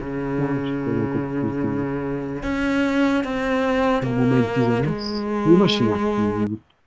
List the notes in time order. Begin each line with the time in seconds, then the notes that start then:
0.00 C#3
2.43 C#4
3.24 C4
4.02 A#3
4.85 G#3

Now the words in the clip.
нямаше кой знае колко позитивни моменти за нас. Имаше някакви